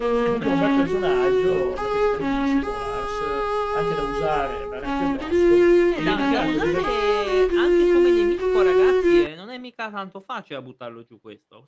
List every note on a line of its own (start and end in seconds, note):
0.00 0.41 A#3
0.43 0.86 C#4
0.86 1.74 F#4
1.76 2.19 G#4
2.19 2.62 C#4
2.62 4.83 G#4
4.83 5.16 C#4
5.21 5.30 D#4
5.30 5.96 F4
5.96 6.16 D#4
6.16 6.38 C#4
6.39 6.61 D#4
6.63 6.73 F4
6.73 6.83 F#4
6.83 7.27 G#4
7.27 7.49 F#4
7.49 8.37 F4
8.39 9.03 F#4
9.03 9.25 F4